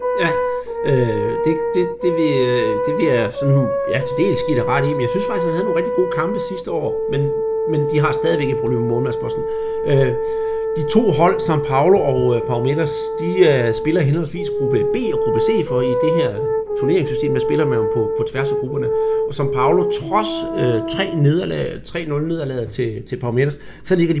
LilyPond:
\new Staff \with { instrumentName = "horn" } { \time 4/4 \tempo 4 = 90 b'4 ais'2 b'4~ | b'4 cis''4 b'2~ | b'2 a'2~ | a'1~ |
a'1~ | a'4. gis'4 a'4 b'8~ | b'8 a'8 gis'8 a'2 gis'8 | a'4 gis'4 e'2 | }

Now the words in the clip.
Ja, Øh, det, det, det, vil, øh, det vil jeg sådan, ja, til dels give det ret i, men jeg synes faktisk, at han havde nogle rigtig gode kampe sidste år, men, men de har stadigvæk et problem med målmandsposten. Øh, de to hold, São Paulo og øh, Palmeiras, de øh, spiller henholdsvis gruppe B og gruppe C for i det her turneringssystem, der spiller man på, på tværs af grupperne. Og São Paulo, trods øh, tre nederlag, 3-0 nederlag til, til Palmeiras, så ligger de